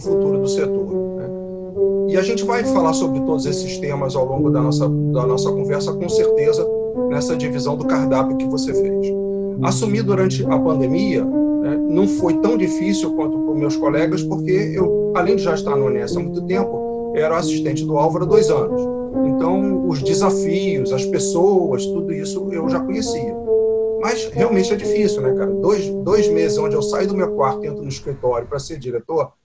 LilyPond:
\new Staff \with { instrumentName = "tuba" } { \time 4/4 \tempo 4 = 69 g4 fis4 g4 c'4 | fis4 d4 g4 a4 | b4 c'4 g4 c4 | c'4 d'4 dis'2 |
dis4 gis8 g8 gis8 f8 ais4 | dis4 a8 b8 c'4 g4~ | g2 c'8 ais8 a4 | ais8 gis8 g4 gis2 | }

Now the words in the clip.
futuro do setor. Né? E a gente vai falar sobre todos esses temas ao longo da nossa, da nossa conversa, com certeza, nessa divisão do cardápio que você fez. Assumir durante a pandemia né, não foi tão difícil quanto para os meus colegas, porque eu, além de já estar no ONS há muito tempo, era assistente do Álvaro há dois anos. Então, os desafios, as pessoas, tudo isso eu já conhecia. Mas realmente é difícil, né, cara? Dois, dois meses onde eu saio do meu quarto e entro no escritório para ser diretor